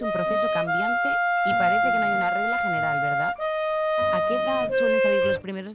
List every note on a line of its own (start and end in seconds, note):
0.00 0.66 D#5
0.66 3.35 F5
3.37 4.69 D#5
4.69 5.37 C5